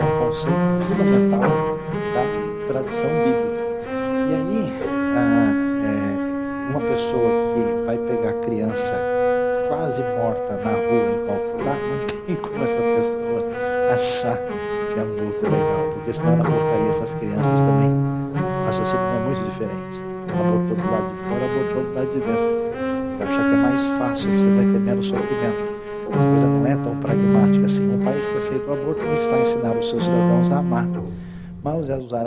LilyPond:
\new Staff \with { instrumentName = "double bass" } { \time 4/4 \tempo 4 = 62 dis8 f8 g8 dis8 gis4 ais4 | c'4 cis'2 ais4~ | ais4 b2 ais4 | gis4 ais4 b4 gis4 |
dis8. e16 dis4 cis4 fis4~ | fis4 f8 fis8 gis4 ais8 c'8 | cis'4 g4 gis4 cis4 | g4 gis4 ais4 f4 | }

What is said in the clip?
é um conceito fundamental da tradição bíblica. E aí, ah, é, uma pessoa que vai pegar criança quase morta na rua em Calcutá, não tem como essa pessoa achar que aborto é legal, porque senão ela abortaria essas crianças também. O raciocínio não é muito diferente. Abortou do lado de fora, abortou do lado de dentro. Vai achar que é mais fácil, você vai ter menos sofrimento. A coisa não é tão pragmática assim. Um país que aceita o aborto não está a ensinar os seus cidadãos a amar, mas a usar